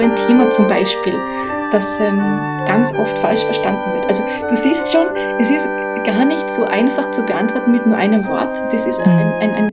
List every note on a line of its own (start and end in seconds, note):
0.00 0.35 G3
0.00 0.72 D4
0.00 0.36 A#4
0.00 0.71 G5
0.36 0.73 A3
0.36 0.72 C5
0.71 1.09 A#3
0.71 2.18 G4
0.71 2.55 D5
0.71 1.45 A#5
1.10 1.47 C4
1.48 2.20 D4
1.48 2.92 A5
2.18 2.91 D3
2.18 2.91 F#4
2.58 2.94 C5
2.91 3.27 G3
2.91 8.22 D4
2.91 4.39 B4
2.91 4.39 G5
3.29 3.65 A3
3.66 4.03 B3
4.03 4.39 C4
4.39 5.09 D4
4.39 4.75 A4
4.39 5.13 F#5
4.77 5.14 C5
5.09 8.20 G3
5.09 8.25 B4
5.09 8.97 G5
8.24 8.96 C4
8.24 9.69 D#4
8.24 9.69 C5
8.96 9.69 F3
8.96 9.69 G#5